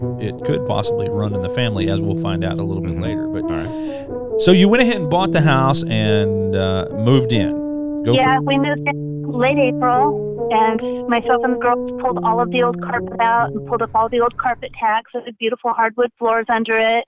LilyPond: \new Staff \with { instrumentName = "tuba" } { \time 4/4 \tempo 4 = 139 b,4 b4 ais4 b4 | e2. dis'4 | e'8 dis'8 cis'8 b8 a4 b4 | e2 a2 |
cis'8 a8 d'2 d4~ | d2 d'4 gis4 | ais4 b4 ais4 b4 | f2 fis4 cis4 | }